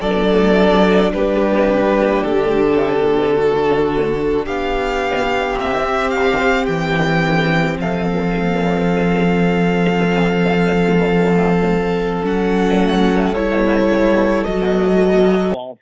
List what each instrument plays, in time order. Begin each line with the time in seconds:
0.00 cello F#3, viola D4, violin A4 D5
1.12 cello G3, violin G4 B4
2.23 cello D3, violin A4
3.35 violin F#4
4.45 cello B3, violin G4 F5
5.57 viola C4, cello C4, violin E5
6.10 violin F5
6.66 cello E3, violin G5
7.77 cello F3, violin A4 F5
12.23 cello F#3, viola C#4, violin F#5
13.33 cello G3, viola E4, violin C#5
14.44 cello F#3, viola F#4, violin D#5